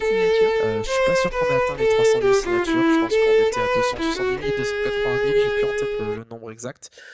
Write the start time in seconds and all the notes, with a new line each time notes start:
0.00 A4
0.86 C5
1.31 B4
1.78 A4
2.21 G4
2.45 F4
2.66 E4
3.10 A4
3.52 B4
3.98 E4
4.15 F#4
4.41 G#4